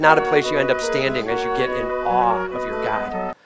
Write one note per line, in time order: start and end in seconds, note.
0.00 0.42 A#3
0.00 0.83 F#4
0.00 0.42 C#5
0.00 0.42 F#5
0.42 0.80 B3
0.42 1.24 B4
0.42 1.02 D#5
0.80 1.01 A#3
0.80 1.24 G#4
1.02 1.26 G#3
1.02 1.22 E5
1.24 1.65 A#3
1.24 2.91 F#4
1.24 1.87 C#5
1.24 1.65 F#5
1.65 2.06 B3
1.65 2.07 D#5
1.87 2.27 B4
2.09 2.50 F#3
2.09 2.50 C#5
2.27 2.48 A#4
2.50 2.70 B3
2.50 3.12 B4
2.50 3.33 D#5
2.70 2.91 A3
2.93 3.12 G#3
2.93 3.33 B3
3.12 3.33 F#3
3.12 3.33 A4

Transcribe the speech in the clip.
not a place you end up standing as you get in awe of your God.